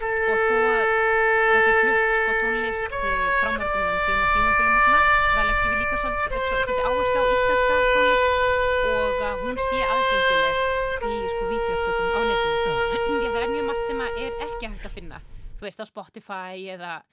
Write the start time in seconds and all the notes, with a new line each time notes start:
0.00 A4
2.90 C#5
3.59 D5
6.30 C5
6.66 B4
9.56 C5
11.00 A#4